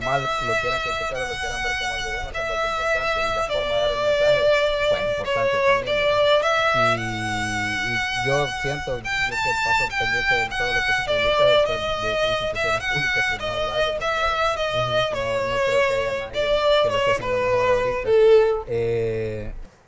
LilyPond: \new Staff \with { instrumentName = "violin" } { \time 4/4 \tempo 4 = 103 e''2 fis''2 | e''2 d''2~ | d''4 cis''4 d''4 e''4 | fis''2.~ fis''8 g''8 |
a''4 g''4 fis''4 d''4 | dis''4. e''8 fis''4 dis''4 | e''4 dis''4 cis''2 | d''4 cis''8 b'4. a'4 | }